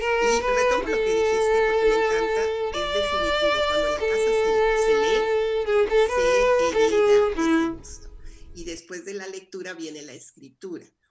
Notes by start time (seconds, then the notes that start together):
0.00 A#4
0.41 B4
0.85 A4
2.72 D5
4.00 A4
5.65 G#4
5.89 A4
6.09 B4
6.73 A4
6.90 G#4
7.36 E4